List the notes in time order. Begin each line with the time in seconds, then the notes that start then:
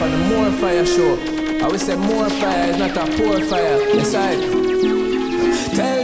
0.00 C4
0.58 F4
1.17 D#4
1.77 C#4
2.93 D#4
3.52 G#4
4.10 F#4
5.29 F4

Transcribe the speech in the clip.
on the More Fire show. I would say more fire is not a poor fire. Decide. Tell